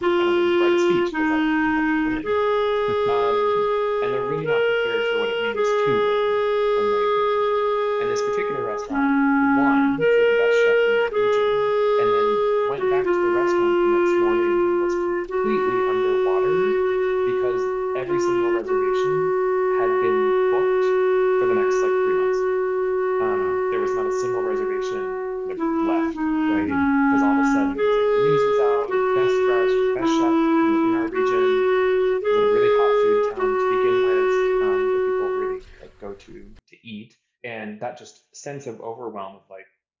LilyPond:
\new Staff \with { instrumentName = "clarinet" } { \time 4/4 \tempo 4 = 54 f'4 dis'4 gis'2 | ais'4 gis'2. | cis'4 ais'4 gis'4. fis'16 f'16~ | f'4.~ f'16 fis'2~ fis'16~ |
fis'16 f'8 fis'2.~ fis'16~ | fis'2. e'8 dis'8 | cis'4 gis'4 fis'4 e'4 | fis'4 gis'4 fis'2 | }